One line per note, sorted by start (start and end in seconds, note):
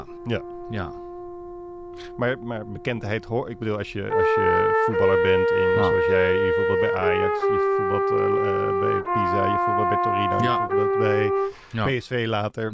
0.00 4.09 F4
4.09 4.92 A4
4.92 6.98 A#4
7.01 7.40 G#4
7.40 9.04 G4
9.05 10.69 F4
10.69 11.51 G4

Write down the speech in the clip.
Ja. ja. Maar, maar bekendheid hoor. Ik bedoel, als je, als je voetballer bent, in, zoals jij, je voetbalt bij Ajax, je voetbalt eh, eh, bij Pisa, je voetbalt bij Torino, je voetbalt bij Ja. PSV later.